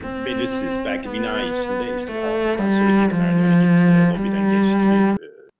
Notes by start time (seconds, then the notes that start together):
0.02 C4
1.04 B3
2.07 A3
2.58 G3
3.11 F3
4.15 G3